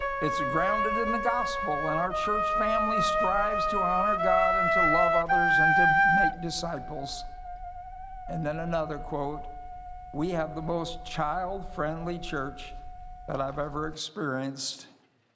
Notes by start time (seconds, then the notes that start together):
0.00 C#5
2.09 D#5
4.18 E5
5.28 G5
6.30 F#5